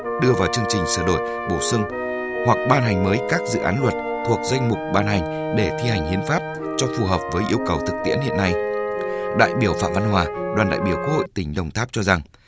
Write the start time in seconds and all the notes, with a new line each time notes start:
0.00 A#3 F4 A#4 D5
1.44 G#4
1.87 B3 D#4 F#4 D#5
2.33 A#3
2.82 G#3 B4 F5
3.77 A#3 D4 A#4
4.70 D#3 D#4 G5
6.55 D#4 G4
6.61 D#5
7.05 C#4 F4
7.51 C4 D#4 G#4
8.00 A#3 A#4
8.45 G#3 G#4 C5
8.94 F#3
9.40 F3
9.87 F#3
10.33 F3 C#5
10.80 C5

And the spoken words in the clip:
đưa vào chương trình sửa đổi, bổ sung hoặc ban hành mới các dự án luật thuộc danh mục ban hành để thi hành hiến pháp cho phù hợp với yêu cầu thực tiễn hiện nay. Đại biểu Phạm Văn Hòa, đoàn đại biểu Quốc hội tỉnh Đồng Tháp cho rằng,